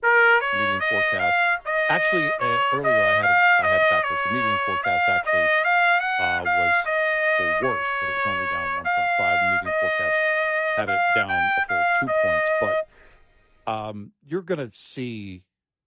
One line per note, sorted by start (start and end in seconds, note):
0.02 0.40 A#4
0.40 0.79 C#5
0.79 1.19 D#5
1.19 1.59 F5
1.65 2.39 D#5
2.39 2.79 C#5
2.83 3.23 D#5
3.23 3.63 F5
3.63 4.03 D#5
4.03 4.83 C#5
4.83 5.23 F5
5.25 5.64 D#5
5.64 6.00 F5
6.00 6.40 F#5
6.44 6.85 F5
6.85 7.62 D#5
7.62 8.83 C#5
8.84 9.64 F5
9.65 10.86 D#5
10.86 11.27 F5
11.28 11.68 G5
11.68 12.06 F5
12.06 12.87 D#5